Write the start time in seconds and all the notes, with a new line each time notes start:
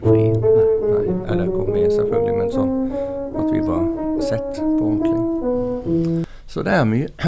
0.03 A2
0.41 A3
0.80 G#3
1.06 F#3
1.29 F3
1.44 F#3
1.67 G#3
2.10 A#3
2.52 C4
2.90 C#4
3.34 D#4
3.74 E4
3.96 D#4
4.18 C#4
4.57 D#4
5.00 E4
5.41 B3
5.85 E3